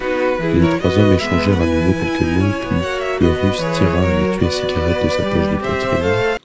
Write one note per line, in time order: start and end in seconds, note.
0.00 0.38 B3
0.00 0.38 D#4
0.00 0.40 F#4
0.00 0.60 B4
0.38 0.78 E3
0.38 0.80 E4
0.38 0.60 G#4
0.60 0.80 A#4
0.60 0.80 C#5
0.80 1.19 B3
0.80 1.20 F#4
0.80 2.39 B4
0.80 1.18 D#5
1.18 1.59 G#3
1.18 1.59 B3
1.18 1.48 E5
1.52 1.60 F#5
1.59 2.00 E3
1.59 2.78 E4
1.59 2.80 G#5
2.04 2.20 E4
2.20 2.40 D#4
2.39 2.60 C#4
2.39 3.19 C#5
2.63 2.83 B3
2.78 3.21 A#3
2.78 3.58 F#4
2.78 3.00 F#5
3.00 3.20 E5
3.20 3.58 B3
3.20 4.00 B4
3.20 3.59 D#5
3.58 3.98 E3
3.58 4.00 G#4
3.58 4.39 C#5
3.98 4.38 F#3
3.98 5.20 F#4
3.98 4.41 A#4
4.39 5.21 B3
4.39 5.61 B4
4.39 5.59 D5
5.21 5.60 G3
5.21 6.00 G4
5.60 6.00 C4
5.60 6.37 C5
5.60 6.02 E5
6.00 6.37 A3
6.00 6.37 A4
6.00 6.37 F5